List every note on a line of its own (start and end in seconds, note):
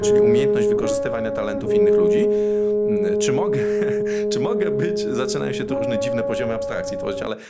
0.00 0.80 G#3
0.81 1.62 C#4
1.63 5.68 G#3
5.68 7.27 C#4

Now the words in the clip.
czyli umiejętność wykorzystywania talentów innych ludzi, mm, czy mogę, czy mogę być, zaczynają się tu różne dziwne poziomy abstrakcji tworzyć, ale